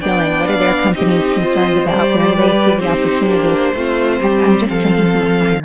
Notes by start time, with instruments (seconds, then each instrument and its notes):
0.00 cello B3, viola D4, violin D5 G5
0.46 violin F5
0.93 cello C4, viola D#4, violin G4 D#5
1.40 viola F4, violin C5
1.86 cello G3, viola G4, violin D5
2.35 violin B4
2.79 cello C4, viola D#4, violin G4 C5
3.25 cello A#3, viola D4
3.73 cello A3, viola C4, violin F4
4.20 cello G3, violin G4
4.68 cello F3, violin A4 F5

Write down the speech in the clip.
going. What are their companies concerned about? Where do they see the opportunities? I've, I'm just drinking from a fire